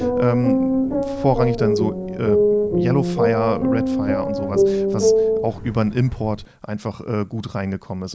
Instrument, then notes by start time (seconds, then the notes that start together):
tuba
0.00 B3
0.43 C4
0.90 C#4
1.35 A#3
1.57 G#3
1.77 F#3
2.24 G#3
2.71 F3
3.17 A#3
3.61 C4
4.07 C#4
4.54 G3
5.00 A3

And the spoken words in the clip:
Ähm, vorrangig dann so äh, Yellowfire, Redfire und sowas, was auch über einen Import einfach äh, gut reingekommen ist.